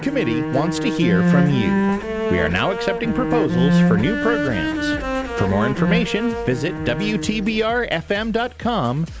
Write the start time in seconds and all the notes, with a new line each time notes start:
0.00 D#3
1.00 F3
1.51 G3
2.01 A3
2.52 A#3
3.03 D#3
3.49 F3
4.02 D4
4.52 D#4
4.75 D4
5.00 C4
5.25 A#3
5.50 G#3
5.77 F3
6.02 A#3
6.51 D#3